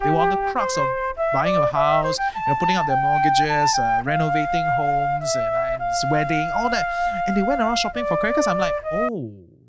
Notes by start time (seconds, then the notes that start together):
0.00 G4
0.57 C5
1.16 E5
1.43 D5
1.74 E5
2.02 C5
2.17 G5
2.33 A5
2.88 G5
3.48 A5
3.73 G5
4.05 F5
5.20 E5
5.78 F5
7.94 D5
8.82 D#5